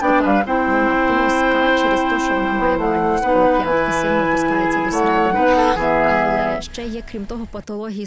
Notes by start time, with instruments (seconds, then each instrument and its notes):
0.00 bassoon B3, clarinet D4, oboe D5, flute G5
0.22 bassoon G3, oboe B4, flute F5
0.44 bassoon C4, clarinet E4, oboe C5, flute G5
2.59 bassoon B3
2.77 bassoon A3, flute F#5
3.21 bassoon B3, clarinet D#4, oboe B4
3.63 bassoon E3, clarinet E4, flute G#5
4.49 oboe G#4
4.90 bassoon A3, oboe C#5, flute F#5
5.30 clarinet D#4, oboe B4
5.37 bassoon B3
5.56 oboe A4
5.74 bassoon E3, clarinet B3, oboe G#4, flute E5